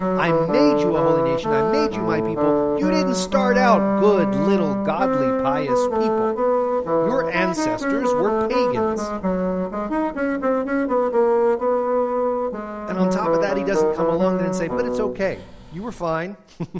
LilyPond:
\new Staff \with { instrumentName = "bassoon" } { \time 4/4 \tempo 4 = 127 fis8 e8 d4 e4 a4 | a,4 d4 fis4 g4~ | g2~ g8 c'4. | b8 a4 b4 e4 e'8 |
dis'8 cis'8 b8 a8 b8 a8 gis8 fis8~ | fis8 gis8 dis'8 cis'8 c'8 cis'8 b8 ais8~ | ais8 b2 gis4 fis8 | e8 cis8 dis8 e8 fis4 b,4 | }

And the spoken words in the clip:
I made you a holy nation. I made you my people. You didn't start out good, little, godly, pious people. Your ancestors were pagans. And on top of that, he doesn't come along then and say, but it's okay. You were fine.